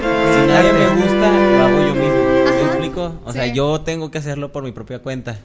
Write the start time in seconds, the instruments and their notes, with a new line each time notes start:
0.00 cello A3, viola E4, violin C5 F5
0.47 cello G3, violin E5
0.96 viola F4, violin B4 D5
1.93 cello C3, viola E4, violin G4 C5